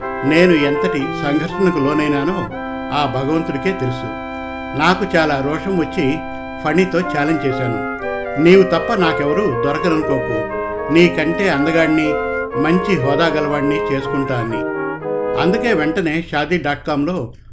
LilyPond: <<
  \new Staff \with { instrumentName = "trumpet" } { \time 4/4 \tempo 4 = 120 c''2 g''4 a''4~ | a''4 g''2.~ | g''1~ | g''2 f''2 |
g''8 f''8 dis''4 f''8 dis''8 cis''4 | dis''4 c''8 cis''8 dis''4 f''4~ | f''4 cis''4 dis''8 cis''8 c''4 | ais'8 c''16 cis''16 ais'4 gis'2 | }
  \new Staff \with { instrumentName = "horn" } { \time 4/4 g'4 a'4 c''2~ | c''1~ | c''1~ | c''1 |
d''4 c''2 ais'4~ | ais'4 gis'2~ gis'8 ais'8 | c''4 ais'2 gis'4~ | gis'4 g'4 dis'2 | }
  \new Staff \with { instrumentName = "trombone" } { \time 4/4 e'4. f'8 g'4 f'4~ | f'4 e'2.~ | e'1~ | e'2 f'8 g'8 gis'4 |
g'2 f'2 | dis'2. cis'4 | c'4 f'4 dis'2 | f'4 dis'8 cis'8 b2 | }
  \new Staff \with { instrumentName = "tuba" } { \time 4/4 c'8 b8 a4 e4 f8 g8 | a8 f8 c'2.~ | c'1~ | c'2 d'4 c'4 |
b4 c'8 ais8 a4 ais8 gis8 | g4 gis8 ais8 c'4 cis'4 | a4 ais8 gis8 g4 gis4 | cis4 dis4 gis2 | }
>>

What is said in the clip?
నేను ఎంతటి సంఘర్షణకు లోనైనానో ఆ భగవంతుడికే తెలుసు. నాకు చాలా రోషం వచ్చి ఫణితో ఛాలెంజ్ చేశాను. నీవు తప్ప నాకెవరూ దొరకరనుకోకు. నీకంటే అందగాడిని మంచి హోదా గలవాడిని చేసుకుంటా అని అందుకే వెంటనే షాదీ డాట్ కామ్లో